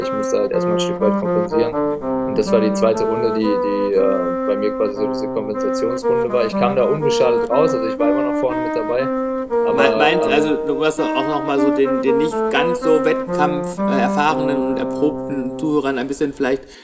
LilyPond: \new Staff \with { instrumentName = "bassoon" } { \time 4/4 \tempo 4 = 122 c'4 f4 g8 f8 dis8 d8 | c4 g4 a4 b4 | c'2 c4~ c16 c'8.~ | c'16 ais8 gis8 g8 gis8 ais4 c'8.~ |
c'16 d'4 dis'4 c'4 ais8.~ | ais16 dis2 dis'4~ dis'16 d'8 | c'8 ais8 a8 b8 c'4 f4 | g4 c2. | }